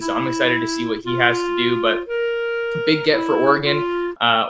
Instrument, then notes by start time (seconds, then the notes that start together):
clarinet
0.00 E4
1.03 F4
2.06 A#4
3.10 E4
3.62 F4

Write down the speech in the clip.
So I'm excited to see what he has to do. But big get for Oregon. Uh,